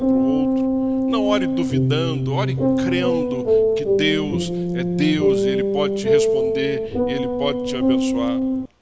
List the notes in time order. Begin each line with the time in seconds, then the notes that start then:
0.00 C4
1.70 C3
2.60 C4
3.01 B3
3.45 A3
3.85 G3
4.31 F3
5.19 G3
6.04 A3
6.94 B3
7.79 C4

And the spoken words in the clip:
para o outro. Não ore duvidando, ore crendo que Deus é Deus e Ele pode te responder e Ele pode te abençoar.